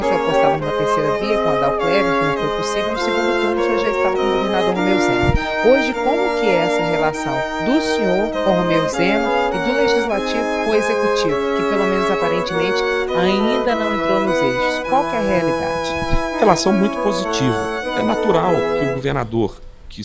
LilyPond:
<<
  \new Staff \with { instrumentName = "violin" } { \time 4/4 \tempo 4 = 101 cis''4 dis''2 f''4 | dis''4 f''4 cis''4 dis''4 | f''4 g''4 f''2 | g''2 dis''4 f''4 |
fis''4 gis''2 e''4~ | e''4 fis''4 dis''4 e''4 | fis''4 gis''2.~ | gis''4 fis''2 e''4 | }
  \new Staff \with { instrumentName = "flute" } { \time 4/4 gis'8 g'8 c''4 dis''4 cis''4 | c''2~ c''8 ais'4 gis'8 | ais'1~ | ais'2 c''4 gis'4 |
ais'4 gis'4 c''4 cis''4~ | cis''2 b'2~ | b'1 | cis''2 b'8 a'8 gis'4 | }
  \new Staff \with { instrumentName = "horn" } { \time 4/4 cis'4 gis'2.~ | gis'4 f'4. fis'4 gis'8 | f'4 dis'4 d'2 | dis'2. cis'4~ |
cis'4 dis'4 gis'2~ | gis'4 fis'2 e'4~ | e'8 dis'8 e'2.~ | e'2 dis'4 b4 | }
  \new Staff \with { instrumentName = "bassoon" } { \time 4/4 ais4 gis4 c'4 cis'4 | gis4 a4 ais4 c'4 | d'4 dis'4 ais2 | dis'4 dis4 gis4 cis'8 b8 |
ais4 c'4 gis4 cis'4~ | cis'8 b8 ais4 b8 a8 gis8 e8 | b4 e2 e'8 dis'8 | cis'8 b8 a4 b4 e4 | }
>>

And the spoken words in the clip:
o senhor apostava numa terceira via com a Dal Clever, que não foi possível, no segundo turno o senhor já estava com o governador Romeu Zema. Hoje, como que é essa relação do senhor com Romeu Zema e do legislativo com o executivo, que pelo menos aparentemente ainda não entrou nos eixos? Qual que é a realidade? Relação muito positiva. É natural que um governador que